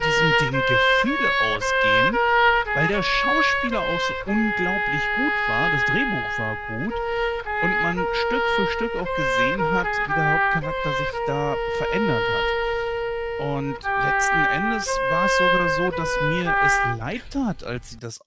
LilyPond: \new Staff \with { instrumentName = "oboe" } { \time 4/4 \tempo 4 = 113 ais'4 c''4 cis''4 c''4 | ais'4 gis'8 cis''4. c''4 | gis'1~ | gis'4 ais'4 gis'4 ais'4~ |
ais'4 c''4 ais'8 gis'8 g'4 | c''4 ais'2.~ | ais'2 g'2 | c''2 b'4 g'4 | }